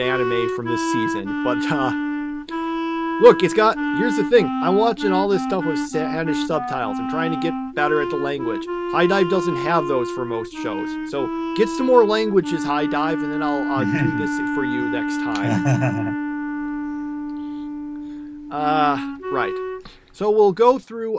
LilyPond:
\new Staff \with { instrumentName = "clarinet" } { \time 4/4 \tempo 4 = 97 fis'4 e'4 d'2 | e'2 d'4 c'4 | d'8 c'8 d'8 c'8 d'8 b8 c'4~ | c'8 f'4 e'8 f'2~ |
f'4 dis'4 e'2 | d'1~ | d'1~ | d'2 cis'4 fis'4 | }